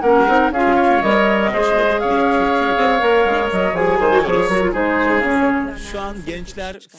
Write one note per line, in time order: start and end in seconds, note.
0.00 0.26 A#3
0.00 0.27 C#4
0.00 0.52 A#4
0.00 0.50 F#5
0.27 0.50 C4
0.27 0.52 D#4
0.50 1.00 C#4
0.50 1.02 F4
0.50 0.75 G#4
0.50 1.02 F5
0.75 1.50 C#5
1.02 1.52 G3
1.02 1.52 A#4
1.02 1.99 D#5
1.52 2.03 G#3
1.52 2.99 G#4
1.52 2.01 C5
1.99 2.76 C#4
1.99 3.99 C#5
1.99 3.48 F5
2.76 3.01 C4
2.99 3.25 A#3
2.99 3.73 A#4
3.25 3.49 G#3
3.51 3.73 F#3
3.51 3.75 D#5
3.73 3.98 F3
3.73 4.10 G#4
3.73 4.25 G#5
3.99 4.24 D#3
3.99 4.21 C5
4.10 4.23 F#4
4.21 4.49 F3
4.21 4.50 G#4
4.21 4.71 C#5
4.21 4.47 C#5
4.47 4.73 F#3
4.47 4.62 F#4
4.47 4.72 A#4
4.62 4.73 F4
4.71 5.23 G#3
4.71 5.22 D#4
4.71 5.71 G#4
4.71 5.22 C5
5.22 5.74 C#3
5.22 5.71 C#4
5.22 5.72 C#5